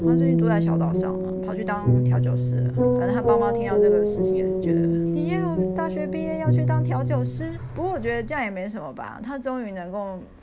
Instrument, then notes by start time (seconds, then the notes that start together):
tuba
0.00 E3
0.92 F#3
1.85 B2
2.77 B3
3.23 A#3
3.69 G#3
4.17 F#3
4.63 E3
5.54 F#3
6.45 B2